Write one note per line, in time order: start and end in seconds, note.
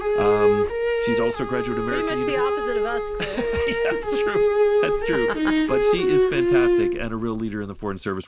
0.00 0.67 G#4
0.69 1.34 A#4
1.34 3.34 G#4
3.36 4.02 A#4
4.02 5.01 G#4
5.01 5.35 A#4
5.35 5.68 D#4
5.68 5.98 G#4
5.98 6.32 F#4
6.33 6.99 F4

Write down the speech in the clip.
Um, she's also a graduate American. Pretty much the opposite of us, Chris. yeah, that's true. That's true. but she is fantastic and a real leader in the Foreign Service.